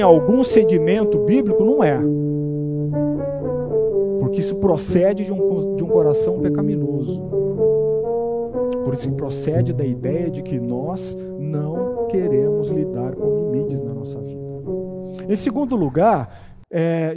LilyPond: \new Staff \with { instrumentName = "tuba" } { \time 4/4 \tempo 4 = 123 b4 a4 gis4 a4 | d2 d'8 cis'8 b8 a8 | g2 fis4 g4 | a4 d4. fis8 g8 a8~ |
a8 ais4 b4 cis4 b,8~ | b,8 fis2.~ fis8 | b8 ais8 gis4 fis4 gis4 | cis2 fis2 | }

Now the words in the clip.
algum sedimento bíblico, não é. Porque isso procede de um, de um coração pecaminoso. Por isso que procede da ideia de que nós não queremos lidar com limites na nossa vida. Em segundo lugar, é,